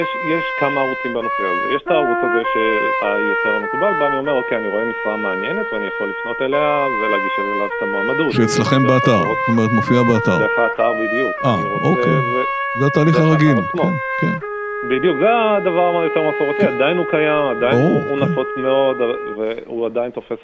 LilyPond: \new Staff \with { instrumentName = "trumpet" } { \time 4/4 \tempo 4 = 99 c''2 cis''4 f'4 | c''4 ais'4 a'4 ais'4~ | ais'2~ ais'8. c''4~ c''16~ | c''8. ais'4 gis'8 cis''4 c''8 cis''16~ |
cis''16 c''8 ais'4 dis''4 cis''4~ cis''16~ | cis''2~ cis''8. c''4 gis'16~ | gis'1~ | gis'1 | }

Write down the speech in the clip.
יש כמה ערוצים בנושא הזה. יש את הערוץ הזה של היותר מקובל, בה אני אומר, אוקיי, אני רואה משרה מעניינת ואני יכול לפנות אליה ולהגיש אליו את המועמדות. שאצלכם באתר, זאת אומרת, מופיע באתר. דרך האתר בדיוק. אה, אוקיי. זה התהליך הרגיל, כן, כן. בדיוק, זה הדבר היותר מסורתי, כן. עדיין הוא קיים, עדיין ברור, הוא, כן. הוא נפוץ מאוד, והוא עדיין תופס